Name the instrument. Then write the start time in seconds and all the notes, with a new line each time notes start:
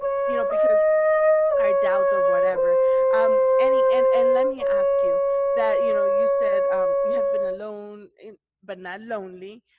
horn
0.00 C#5
0.50 D#5
1.51 C#5
2.54 C5
4.58 C#5